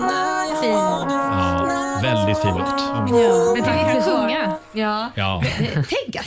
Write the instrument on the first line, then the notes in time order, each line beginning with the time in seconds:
trombone
0.00 F#4
0.49 D#4
1.03 C#4
2.03 D#4
2.57 C#4
3.08 A#3
3.58 D#4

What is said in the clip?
när jag Fin. Ja, väldigt fin låt. Ja, Men till ditt försvar. sjunga. Ja. Ja. Tänka